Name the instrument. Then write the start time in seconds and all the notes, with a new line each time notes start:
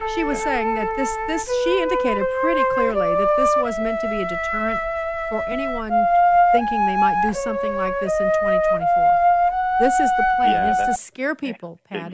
flute
0.00 A4
1.47 B4
2.19 C5
2.94 D5
3.63 E5
5.89 F5
6.58 G#5
7.33 C#5
8.05 D#5
8.79 F5
9.50 F#5